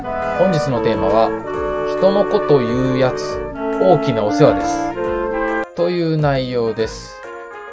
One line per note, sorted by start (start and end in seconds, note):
0.00 0.72 G#3
0.00 0.71 B3
0.00 0.73 B4
0.00 0.34 E5
0.34 0.69 D5
0.70 1.42 A3
0.70 1.43 E4
0.70 5.30 A4
0.70 1.41 C#5
1.42 3.54 D3
1.42 3.50 F#4
1.42 3.54 D5
3.50 4.24 A3
3.50 4.21 C#4
3.50 4.22 E5
4.22 4.94 D4
4.22 4.59 D4
4.22 4.93 F5
4.59 4.93 E4
4.93 5.64 A3
4.93 5.29 F4
4.93 5.64 C5
5.30 5.64 E4
5.30 5.64 G4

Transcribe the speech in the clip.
本日のテーマは、人のこと言うやつ、大きなお世話です。という内容です。